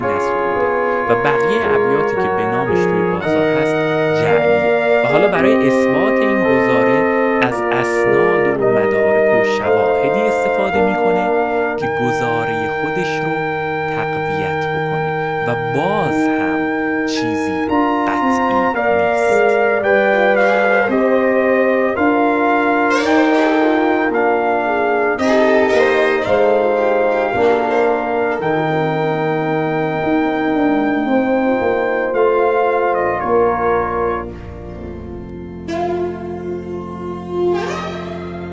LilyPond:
<<
  \new Staff \with { instrumentName = "trumpet" } { \time 4/4 \tempo 4 = 56 cis''2. fis''4 | f''4 dis''2 d''4 | dis''4 f''2 g''4~ | g''1 |
gis''8 ais''4 f''4 g''8 f''8 dis''8~ | dis''8 f''4 g''4 f''4 dis''8~ | dis''8 f''2 g''4.~ | g''2 f''8. dis''16 cis''4 | }
  \new Staff \with { instrumentName = "horn" } { \time 4/4 gis'4 ais'2 dis''4 | d''4 c''2 f'4 | ais'4 c''4 ais'2~ | ais'1~ |
ais'4 c''8 d''2 c''8~ | c''8 ais'2~ ais'8 gis'8 g'8~ | g'8 c''4 ais'2~ ais'8~ | ais'4 c''2 ais'4 | }
  \new Staff \with { instrumentName = "trombone" } { \time 4/4 f'2 fis'8 gis'8 ais'4~ | ais'8. gis'16 g'4 a'4 ais'4 | dis'2 d'4 dis'4~ | dis'1~ |
dis'8 f'4 ais'4 b'4 g'8~ | g'8 f'4 dis'4 d'4 dis'8~ | dis'4. d'4 dis'4.~ | dis'2 f'2 | }
  \new Staff \with { instrumentName = "tuba" } { \time 4/4 cis'8 b8 ais8 gis8 fis8 f8 dis4 | ais4 c'2 ais8 gis8 | g4 a4 ais4 dis4~ | dis2. dis'4~ |
dis'8 d'8 c'8 ais8 gis8 g4 c'8~ | c'8 d'4 dis'4 ais4 c'8 | ais8 gis4 ais4 dis4. | dis'8 d'8 c'8 ais8 a4 ais4 | }
>>